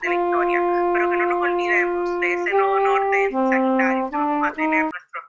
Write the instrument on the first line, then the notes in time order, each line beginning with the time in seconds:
saxophone
0.03 F4
2.49 G4
3.30 C4
4.10 D4
4.55 D#4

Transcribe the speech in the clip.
de la historia, pero que no nos olvidemos de ese nodo norte en Sagitario, que vamos a tener nuestros